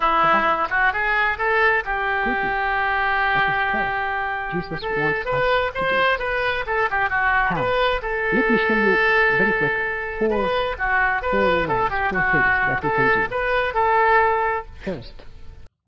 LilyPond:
\new Staff \with { instrumentName = "oboe" } { \time 4/4 \tempo 4 = 131 e'4. fis'8 gis'4 a'4 | g'1~ | g'2~ g'8 a'4 b'8~ | b'8 c''4 b'4 a'8 g'8 fis'8~ |
fis'8 b'4 a'2~ a'8~ | a'2~ a'8 b'4 fis'8~ | fis'8 b'4 a'8 g'8 fis'4. | a'4 b'4 a'2 | }